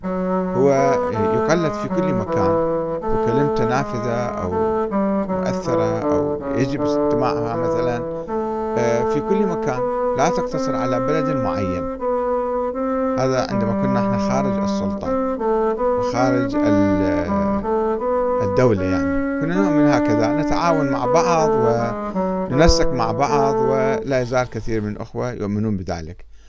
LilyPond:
\new Staff \with { instrumentName = "bassoon" } { \time 4/4 \tempo 4 = 80 fis4 b8 a8 gis8 fis8 e4 | a4 gis4 a8 g8 fis8 e8 | d8 cis8 d4 e4 a4~ | a4 b4 c'2 |
b4 c'4 g2 | c'8 a8 b8 cis'8 d'4 g8 a8 | b4 cis'4 d'4. cis'8 | b8 a8 gis8 fis8 e4 a4 | }